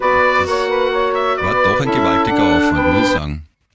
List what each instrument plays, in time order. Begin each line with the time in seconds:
0.00 bassoon B3, clarinet F#4, saxophone B4, oboe D5
0.45 bassoon A#3, saxophone C#5, oboe F#5
0.68 saxophone B4
0.91 saxophone C#5
1.14 oboe E5
1.36 bassoon B3, saxophone B4, oboe D5
1.82 bassoon C#4, clarinet E4, saxophone A4, oboe E5
2.26 bassoon D4, oboe F#5
2.32 clarinet D4
2.74 bassoon B3, saxophone B4, oboe G5